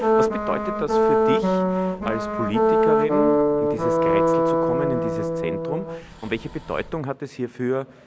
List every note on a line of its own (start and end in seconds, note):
0.00 0.28 A3
0.29 0.84 G#3
0.88 1.41 A3
1.41 1.96 F#3
2.00 2.52 G#3
2.52 3.07 A3
3.07 3.77 D3
3.77 5.99 E3